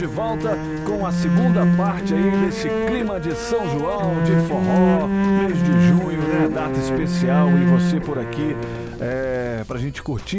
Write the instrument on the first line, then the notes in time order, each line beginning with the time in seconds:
cello
0.00 D#3
0.98 F3
2.00 G3
2.49 A3
3.02 A#3
3.98 E3
4.51 F#3
5.00 G3
5.50 F3
6.03 D#3
6.51 C3
7.00 F3
8.02 A#2